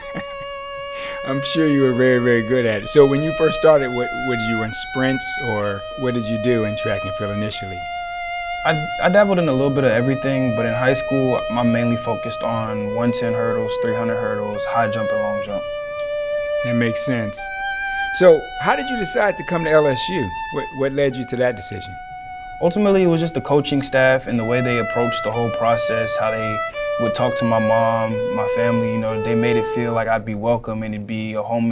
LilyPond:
\new Staff \with { instrumentName = "violin" } { \time 4/4 \tempo 4 = 64 cis''2. dis''4 | f''4 fis''4 dis''2 | f''2 dis''2~ | dis''4. b'2 cis''8~ |
cis''8 d''2 g''4 fis''8~ | fis''8 a''2 fis''4.~ | fis''2 e''4 d''4 | e''8 d''8 cis''4 b'4 a'4 | }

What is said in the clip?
I'm sure you were very very good at it. So when you first started, what, what did you run sprints or what did you do in track and field initially? I, I dabbled in a little bit of everything, but in high school, I mainly focused on 110 hurdles, 300 hurdles, high jump, and long jump. That makes sense. So, how did you decide to come to LSU? What, what led you to that decision? Ultimately, it was just the coaching staff and the way they approached the whole process, how they would talk to my mom, my family. You know, they made it feel like I'd be welcome and it'd be a home